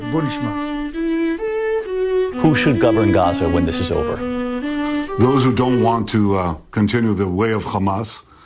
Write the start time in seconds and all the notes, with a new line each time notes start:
0.00 D4
0.94 E4
1.38 A4
1.85 F#4
2.32 B3
2.74 E4
3.22 C#4
3.69 B3
3.93 A#3
4.16 B3
4.62 D4
5.07 G4
5.56 F#4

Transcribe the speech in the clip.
בוא נשמע. Who should govern Gaza when this is over? Those who don't want to uh, continue the way of Hamas.